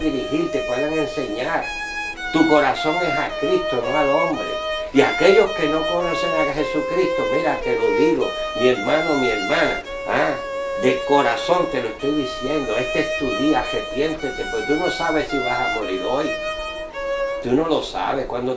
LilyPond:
\new Staff \with { instrumentName = "violin" } { \time 4/4 \tempo 4 = 110 dis''2. gis''4 | fis''4 f''4 dis''4 cis''4 | dis''4 f''4 dis''4 cis''4 | c''2 ais'4 dis''4 |
f''2 cis''2~ | cis''2 dis''2~ | dis''2 fis''2 | f''4 dis''2 cis''4 | }